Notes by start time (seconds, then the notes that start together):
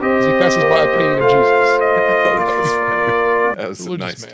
0.00 C4 G4 C5 D#5
0.59 A#3
1.18 A3 F4 F5
1.80 D#5
2.35 A#3 A#4 D5